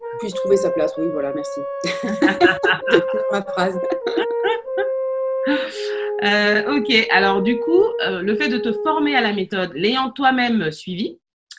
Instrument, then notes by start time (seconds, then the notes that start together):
horn
0.00 A#4
0.32 C5
0.93 C#5
2.80 C5
3.44 C#5
3.72 C5
4.01 A#4
4.64 C5
5.72 G#4
6.96 A#4
8.22 G#4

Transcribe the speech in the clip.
Puisse trouver sa place, oui, voilà, merci. ma phrase. Euh, ok, alors du coup, euh, le fait de te former à la méthode, l'ayant toi-même suivi,